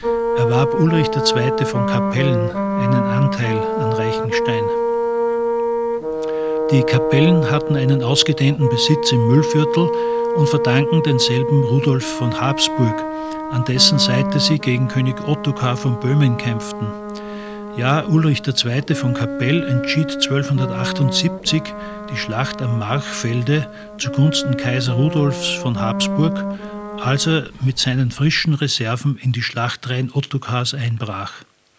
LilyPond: \new Staff \with { instrumentName = "bassoon" } { \time 4/4 \tempo 4 = 70 ais4 a4 g8 f8 g4 | a4 ais2 dis4~ | dis2 ais2~ | ais2 dis'2 |
g4 gis2.~ | gis2 cis'2 | fis4 gis2. | cis'4 f4 g4 gis4 | }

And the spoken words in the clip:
erwarb Ulrich II. von Kapellen einen Anteil an Reichenstein. Die Kapellen hatten einen ausgedehnten Besitz im Müllviertel und verdanken denselben Rudolf von Habsburg, an dessen Seite sie gegen König Ottokar von Böhmen kämpften. Ja, Ulrich II. von Kapell entschied 1278 die Schlacht am Marchfelde zugunsten Kaiser Rudolfs von Habsburg als er mit seinen frischen Reserven in die Schlachtreihen Ottokars einbrach.